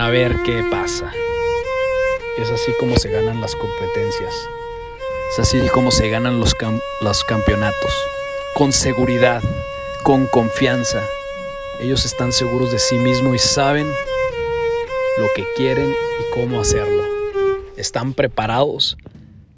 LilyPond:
\new Staff \with { instrumentName = "violin" } { \time 4/4 \tempo 4 = 109 f'2 ais'4 c''4 | ais'4. a'8 ais'2~ | ais'4 c''2. | cis''1 |
c''4 cis''2.~ | cis''2 c''2~ | c''4 cis''8 c''8 ais'4 c''4 | ais'2 gis'4. g'8 | }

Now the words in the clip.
a ver qué pasa. Es así como se ganan las competencias. Es así como se ganan los, los campeonatos. Con seguridad, con confianza. Ellos están seguros de sí mismos y saben lo que quieren y cómo hacerlo. Están preparados